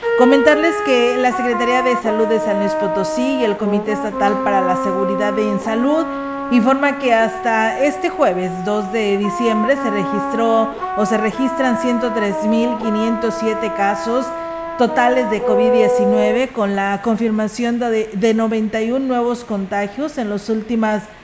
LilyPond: \new Staff \with { instrumentName = "trombone" } { \time 4/4 \tempo 4 = 117 ais'4 gis'4. fis'8 f'4 | dis'2. gis8 cis'8 | c'2. cis'4~ | cis'2 fis'2~ |
fis'2 f'4 cis'4~ | cis'4 fis'4 e'2 | dis'4 e'2.~ | e'4 dis'4 b2 | }